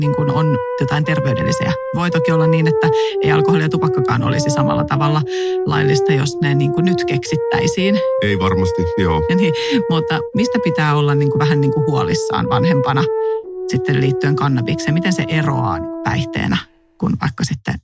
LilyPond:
\new Staff \with { instrumentName = "horn" } { \time 4/4 \tempo 4 = 116 b'2 c''2 | b'4 a'4 g'4 fis'4 | d'4. e'8 fis'4 g'4 | f'2 ais'4 c''4 |
ais'1 | b'4 a'2. | b'4 a'4 fis'2 | e'1 | }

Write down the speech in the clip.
niin kuin on jotain terveydellisiä. Voi toki olla niin, että ei alkoholi ja tupakkakaan olisi samalla tavalla laillista, jos ne niin kuin nyt keksittäisiin. Ei varmasti, joo. Niin, mutta mistä pitää olla niin kuin vähän niin kuin huolissaan vanhempana sitten liittyen kannabikseen? Miten se eroaa niin kuin päihteenä kuin vaikka sitten